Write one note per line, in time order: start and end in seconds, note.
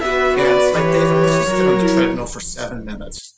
0.00 0.72 B3
0.00 0.74 F#4
0.00 1.45 B4
0.00 0.36 E5
0.38 0.74 D5
0.74 1.45 E3
0.74 1.45 G4
0.74 2.19 C#5
1.45 2.17 F#3
1.45 1.81 F#4
1.45 2.17 A#4
1.81 2.17 E4